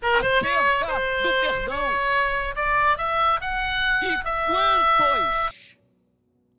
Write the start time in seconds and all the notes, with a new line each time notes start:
0.02 A#4
0.22 C5
0.42 C#5
0.87 C5
1.70 C#5
2.55 D5
2.97 E5
3.40 F#5
4.24 E5